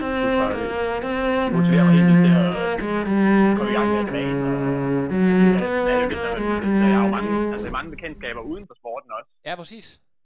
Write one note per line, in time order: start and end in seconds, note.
0.00 0.51 C4
0.51 1.02 A#3
1.02 1.51 C4
1.51 2.52 F3
2.52 2.77 A#3
2.80 3.06 G#3
3.06 3.56 G3
3.56 4.07 G#3
4.09 5.09 C#3
5.09 5.58 F#3
5.58 6.09 B3
6.12 6.36 A#3
6.36 6.62 G#3
6.62 7.13 G3
7.13 7.64 G#3